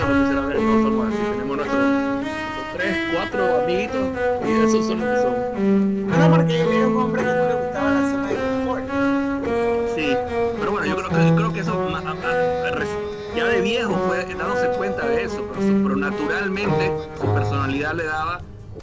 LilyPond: \new Staff \with { instrumentName = "double bass" } { \time 4/4 \tempo 4 = 108 cis'4 a4 gis4 cis'4 | dis'4 e'4 b4 c'8 b8 | a4 b4 g4 e4 | a4 b4 cis'4 c'4 |
cis'4 ais4 b8 ais8 gis8 fis8 | e4 fis4 b4 gis4 | ais4 fis4 b4 ais8 gis8 | g4 gis4 dis4 gis,4 | }